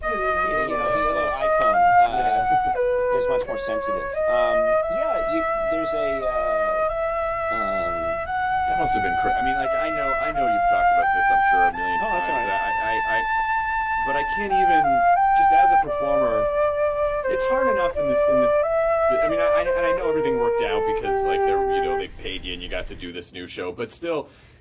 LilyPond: \new Staff \with { instrumentName = "flute" } { \time 4/4 \tempo 4 = 87 dis''4 d''4 dis''8 f''8 fis''4 | b'4 cis''4 dis''4 e''4~ | e''4 dis''4 e''2 | fis''2 e''4 f''4 |
g''4 a''2.~ | a''4 g''8 f''8 g''4 d''4~ | d''4 c''4 d''4 e''4 | d''8 c''8 ais'4 a'8 g'4. | }